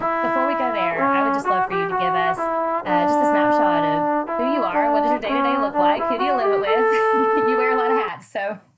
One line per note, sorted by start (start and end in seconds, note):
0.00 0.95 E4
0.97 1.44 C#4
1.44 1.68 F#4
1.70 1.91 G4
1.91 2.37 F#4
2.37 2.84 E4
2.85 4.27 D4
4.27 4.72 E4
4.72 5.20 D4
5.27 5.73 C#4
5.73 5.96 D4
5.98 6.19 E4
6.19 6.41 F#4
6.41 6.65 G4
6.66 8.08 A4